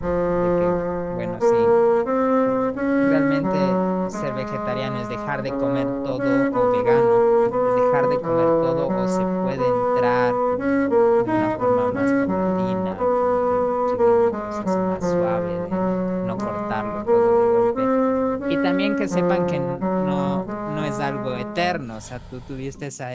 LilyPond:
\new Staff \with { instrumentName = "bassoon" } { \time 4/4 \tempo 4 = 88 f2 ais4 c'4 | cis'4 fis4 gis2 | cis4 cis'8 b8 ais4 b4 | e4 fis4 b4. cis'8 |
ais8 dis'8 b8 cis'8 fis4 b4~ | b8 ais8 gis8 fis8 f4 fis4 | gis4 ais4 c'4 cis'4 | f4 fis4 gis2 | }